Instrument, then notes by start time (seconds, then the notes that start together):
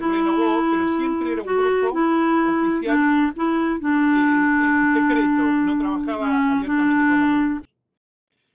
clarinet
0.00 E4
1.44 F#4
1.91 E4
2.84 D4
3.35 E4
3.80 D4
6.18 C#4
6.64 D4